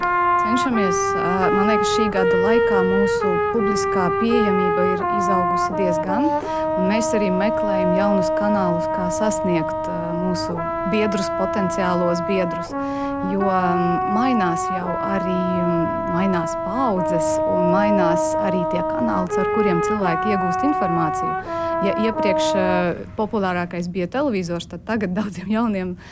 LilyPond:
\new Staff \with { instrumentName = "trombone" } { \time 4/4 \tempo 4 = 84 f'4 g'4 gis'4 ais'4~ | ais'8 gis'8 g'4 gis'4 f'4 | dis'8 d'8 dis'2.~ | dis'2~ dis'8. e'4~ e'16~ |
e'4.~ e'16 cis'4 fis'4~ fis'16~ | fis'8. e'2. dis'16~ | dis'2. gis'4 | fis'2 e'4 dis'4 | }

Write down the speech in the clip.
Cenšamies, man liekas, šī gada laikā mūsu publiskā pieejamība ir izaugusi diezgan, mēs arī meklējam jaunus kanālus, kā sasniegt mūsu biedrus, potenciālos biedrus. Jo mainās jau arī mainās paudzes, un mainās arī tie kanāli, ar kuriem cilvēki iegūst informāciju. Ja iepriekš populārākais bija televizors, tad tagad daudziem jauniem